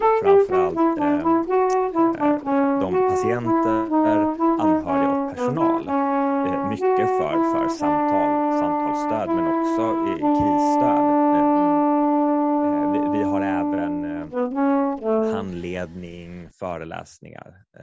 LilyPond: \new Staff \with { instrumentName = "saxophone" } { \time 4/4 \tempo 4 = 124 a'8 g'8 fis'8 e'8 d'8 e'8 fis'4 | e'8 d'8 cis'4 fis'4 e'4 | dis'4 e'8 dis'8 cis'4 b8 e'8 | cis'2 fis'4 e'4 |
d'2. e'4~ | e'4 d'2.~ | d'1~ | d'4. b8 cis'4 a4 | }